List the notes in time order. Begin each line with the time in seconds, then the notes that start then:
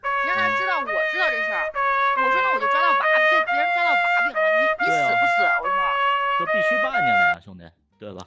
0.03 C#5
0.86 D#5
1.74 C#5
2.16 C5
2.60 C#5
3.02 D#5
3.46 F5
4.34 D#5
4.78 F5
5.63 C#5
6.46 D#5
6.93 F5